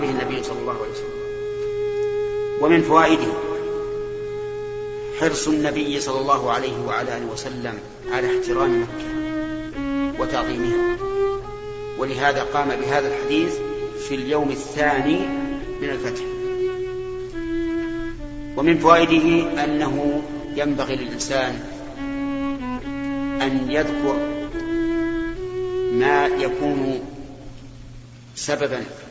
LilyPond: \new Staff \with { instrumentName = "viola" } { \time 4/4 \tempo 4 = 71 gis'1~ | gis'1~ | gis'4. fis'8 f'8 dis'4 cis'8 | dis'8 f'8 g'8 gis'2~ gis'8~ |
gis'4. cis'4 fis'4.~ | fis'8 e'4 d'2~ d'8~ | d'2 cis'8. b16 cis'4 | d'4 e'4 fis'2 | }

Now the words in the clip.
به النبي صلى الله عليه وسلم. ومن فوائده حرص النبي صلى الله عليه وعلى آله وسلم على احترام مكة وتعظيمها. ولهذا قام بهذا الحديث في اليوم الثاني من الفتح. ومن فوائده أنه ينبغي للإنسان أن يذكر ما يكون سببا